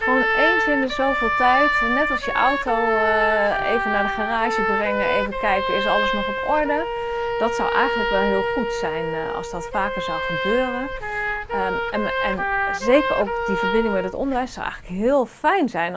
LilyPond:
\new Staff \with { instrumentName = "oboe" } { \time 4/4 \tempo 4 = 136 a'2 d''2~ | d''4 cis''4 a'2 | g'2 a'4 b'4 | c''2. ais'4~ |
ais'1~ | ais'2 c''2~ | c''4 gis'4 ais'4 c''4 | g'4 c''4 ais'2 | }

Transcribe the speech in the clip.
Gewoon eens in de zoveel tijd. Net als je auto uh, even naar de garage brengen. Even kijken, is alles nog op orde? Dat zou eigenlijk wel heel goed zijn uh, als dat vaker zou gebeuren. Um, en, en zeker ook die verbinding met het onderwijs zou eigenlijk heel fijn zijn